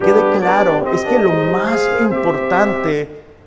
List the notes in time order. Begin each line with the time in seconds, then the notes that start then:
0.00 G3 B3 D4 G4
0.40 B3 D4 G4 D5
0.83 C4 D#5
1.04 A#3 D4
1.27 G#3 D#4 C5
1.47 G3
1.66 G#3 G#4 F5
1.91 A#3
2.09 C4 G4 E5